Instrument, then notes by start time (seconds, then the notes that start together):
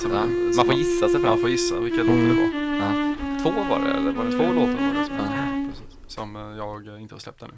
viola
0.00 F4
1.90 E4
2.52 D4
3.19 C#4
4.14 B3
4.76 C#4
4.92 D4
5.07 C#4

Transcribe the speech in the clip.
Så Ja. så Man får gissa sig fram. Man får gissa vilka låtar Mm. det var. Två var det, eller var det Två fler? låtar var det som Ja. hände, precis. Som eh, jag inte har släppt ännu.